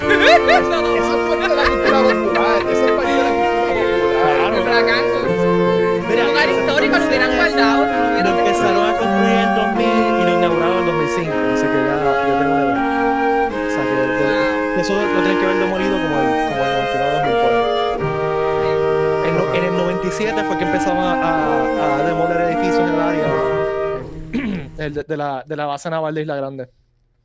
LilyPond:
<<
  \new Staff \with { instrumentName = "flute" } { \time 4/4 \tempo 4 = 80 d''4. dis''4. d''8 dis''8 | f''4 c''4 cis''4 c''4 | cis''4 dis''4 f''2 | g''4 f''4 cis''4 dis''4 |
f''4 g''4 gis''2~ | gis''4. g''8 f''2 | dis''2. g''4~ | g''4 f''4. dis''4. | }
  \new Staff \with { instrumentName = "violin" } { \time 4/4 a'4 ais'4 c''4 ais'8 a'8 | ais'4 a'4 ais'4 a'4 | ais'4 gis'2 cis''4~ | cis''4 c''4 ais'4 gis'4~ |
gis'4 ais'4 c''2 | ais'4 dis''2 d''4 | ais'1 | c''2 ais'2 | }
  \new Staff \with { instrumentName = "clarinet" } { \time 4/4 f'1~ | f'1~ | f'4 dis'4 cis'8 dis'8 f'4 | ais4 f'2 dis'4 |
cis'2 dis'2 | f'4 dis'4 c''4 ais'8 gis'8 | g'2. dis'4~ | dis'2 d'4 g'4 | }
  \new Staff \with { instrumentName = "double bass" } { \time 4/4 d'8 c'8 ais4. a8 ais8 c'8 | cis'8 dis'8 f'4 ais4 f4 | ais8 c'8 cis'8 c'8 cis'8 c'8 ais8 gis8 | g4 a4 ais4 c'4 |
cis'4 ais4 gis2 | d'4 c'8 ais8 gis4 ais4 | dis2. dis'8 d'8 | c'8 ais8 gis4 ais4 dis4 | }
>>